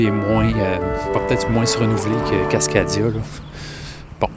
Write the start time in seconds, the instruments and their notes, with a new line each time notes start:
0.00 tuba G3, trombone C#4, horn E4, trumpet E5
0.25 tuba E3
0.51 tuba F#3, trombone D4, horn A4, trumpet D5
0.80 trumpet E5
1.03 tuba G3, horn B4
1.53 tuba A3, trombone C#4, horn A4
1.80 horn G4
2.02 tuba D3, trombone A3, horn F#4, trumpet D5